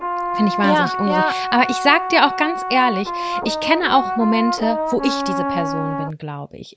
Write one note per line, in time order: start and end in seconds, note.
0.00 0.76 F4
0.79 3.05 F#4
3.05 3.43 F4
3.44 3.82 D#4
3.83 4.19 F#4
4.19 4.57 F4
4.60 4.96 D#4
4.96 6.10 C#4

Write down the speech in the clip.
Finde ich wahnsinnig Ja, ungesund. ja. Aber ich sag dir auch ganz ehrlich, ich kenne auch Momente, wo ich diese Person bin, glaube ich.